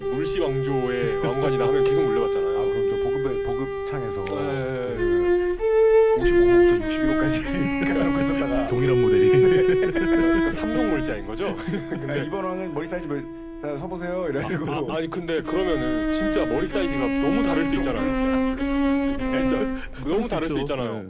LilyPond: \new Staff \with { instrumentName = "viola" } { \time 4/4 \tempo 4 = 97 g'1~ | g'1 | f'4 a'4 f'4 dis'4 | cis'2 fis'2 |
e'4 dis'4 e'2~ | e'1~ | e'4 dis'2 cis'4~ | cis'4 c'4 cis'4 c'4 | }